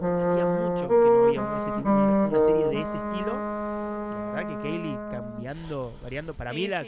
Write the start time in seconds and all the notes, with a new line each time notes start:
0.00 F3
0.88 A#3
1.35 G#3
1.83 G3
2.29 D#3
2.72 G#3